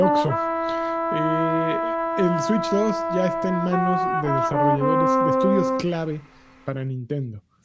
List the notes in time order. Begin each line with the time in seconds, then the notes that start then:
0.00 D4
0.28 E4
3.71 F#4
4.25 E4
4.52 D4
4.78 C4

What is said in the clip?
Oxo. Eh, el Switch 2 ya está en manos de desarrolladores de estudios clave para Nintendo.